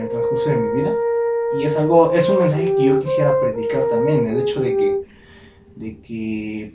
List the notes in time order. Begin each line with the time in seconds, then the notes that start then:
0.00 A#4
2.03 C5
2.53 G4
3.04 C5
3.53 A#4
4.29 G#4
4.54 G4